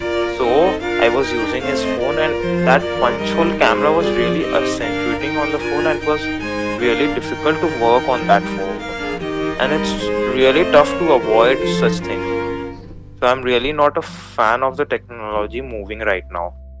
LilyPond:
<<
  \new Staff \with { instrumentName = "violin" } { \time 4/4 \tempo 4 = 150 d''4 dis''4 f''4 g''4 | f''8 dis''8 d''4 c''4 d''4 | dis''4 c''4 d''4 dis''4 | f''4 g''4 gis''4 g''4 |
gis''4 f''4 g''2~ | g''2 f''4 dis''4~ | dis''4 c''4 dis''4 cis''4 | c''2 ais'2 | }
  \new Staff \with { instrumentName = "violin" } { \time 4/4 ais'4. a'8 ais'2 | c''4 ais'4. a'8 ais'4~ | ais'4 gis'2 g'4 | ais'1 |
c''4 ais'2.~ | ais'2~ ais'8 gis'8 g'4 | ais'4 gis'4 c''4. ais'8~ | ais'4 a'4 f'2 | }
  \new Staff \with { instrumentName = "viola" } { \time 4/4 f'4 dis'4 f'4 dis'8 d'8 | c'4 f'2. | dis'2 f'4 dis'4 | d'4 dis'4 f'4 dis'4~ |
dis'4 d'4 dis'2~ | dis'2~ dis'8 d'8 dis'4~ | dis'2 c'4 cis'8 f'8 | fis'4 f'8 dis'8 cis'2 | }
  \new Staff \with { instrumentName = "cello" } { \time 4/4 ais4 c'4 d'4 dis'4 | a4 ais4 f4 ais8 gis8 | g4 gis4 g8 f8 c'4 | ais4 dis'4 d'4 dis'4 |
gis4 ais4 dis2~ | dis8 f8 g8 gis8 ais4 dis4 | g4 gis4 a4 ais4 | dis4 f4 ais2 | }
>>